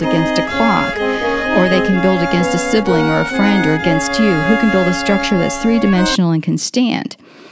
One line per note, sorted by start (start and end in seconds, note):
0.00 0.49 C4
0.00 0.47 D#4
0.00 2.84 G#4
0.00 0.47 D#5
0.47 0.94 C#4
0.47 0.94 F5
0.94 1.17 G#3
0.94 1.20 C4
0.94 1.92 D#5
1.20 1.43 A#3
1.20 1.44 C#4
1.43 1.66 C4
1.43 1.69 D#4
1.69 1.90 G#3
1.69 1.90 C4
1.90 3.31 C#4
1.90 2.37 C#4
1.90 2.84 F5
2.37 2.84 B3
2.84 3.30 A#3
2.84 3.32 A#4
2.84 3.79 F#5
3.30 3.77 C4
3.30 3.80 D#4
3.30 5.68 G#4
3.79 5.92 C#4
3.79 6.16 C#4
3.79 5.91 F5
5.73 5.96 C#5
5.92 6.16 D#4
5.92 6.16 C5
5.92 6.16 F#5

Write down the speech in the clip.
against a clock. Or they can build against a sibling or a friend or against you, who can build a structure that's three dimensional and can stand.